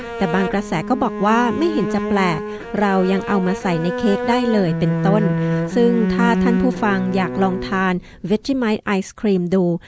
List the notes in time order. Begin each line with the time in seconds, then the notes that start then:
0.00 A#3
0.54 G#3
2.61 A#3
3.62 B3
4.66 E3
5.70 F#3
6.75 B2